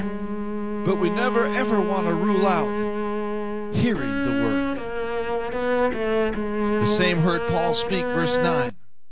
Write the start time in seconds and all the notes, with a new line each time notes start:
0.00 G#3
3.98 C#4
4.76 A#3
5.52 B3
5.93 A3
6.34 G#3
7.13 A#3
7.91 B3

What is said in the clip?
But we never ever want to rule out hearing the word. The same heard Paul speak, verse 9